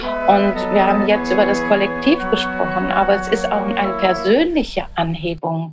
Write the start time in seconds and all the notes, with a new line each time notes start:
0.00 G#3 B3 B4 E5
0.54 F#3 A4 D#5
1.09 E3 G#4 C#5
2.17 F#3 F#4
3.29 A#3
3.82 E4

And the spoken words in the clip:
Und wir haben jetzt über das Kollektiv gesprochen, aber es ist auch eine persönliche Anhebung